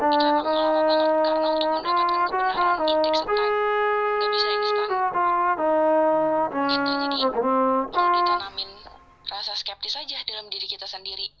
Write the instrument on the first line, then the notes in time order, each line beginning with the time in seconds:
trombone
0.00 D4
0.43 D#4
1.83 F4
2.31 F#4
2.56 F4
2.78 D#4
3.27 G#4
4.89 F#4
5.13 F4
5.57 D#4
6.51 C#4
7.19 C4
7.34 A#3
7.41 C4
7.95 F4